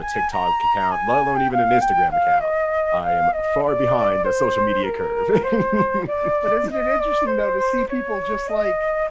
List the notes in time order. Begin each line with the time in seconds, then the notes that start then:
0.00 G#5
0.31 A#5
0.91 G#5
1.36 G5
1.52 F5
1.80 G5
2.11 F5
2.40 D#5
3.03 F5
3.33 D#5
3.65 D5
4.24 C5
4.83 A#4
5.43 C5
6.07 D5
6.70 D#5
7.00 D5
7.26 C5
7.88 C#5
8.48 D#5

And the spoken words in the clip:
a TikTok account, let alone even an Instagram account. I am far behind the social media curve. But isn't it interesting though to see people just like